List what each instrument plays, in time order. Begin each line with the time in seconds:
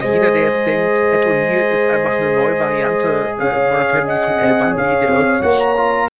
0.00 tuba G#3, trombone G#4, horn C5, trumpet D#5
3.39 tuba C#4, horn C#5, trumpet F5
4.05 horn D#5, trumpet F#5
4.41 tuba C4
4.70 horn C#5
4.77 tuba C#4, trumpet F5
5.06 tuba C4
5.41 tuba A#3, trombone F#4, trumpet F#5
5.59 trumpet A#5
5.76 trombone F4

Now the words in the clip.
jeder, der jetzt ja. denkt, Ed O'Neill ist einfach eine neue Variante äh, in Modern Family von El Bundy, der irrt sich.